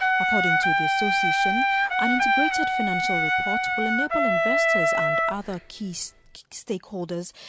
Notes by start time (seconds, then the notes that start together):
0.00 F#5
0.63 G5
1.89 F#5
2.19 G5
2.51 F#5
4.09 E5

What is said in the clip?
According to the association, an integrated financial report will enable investors and other key stakeholders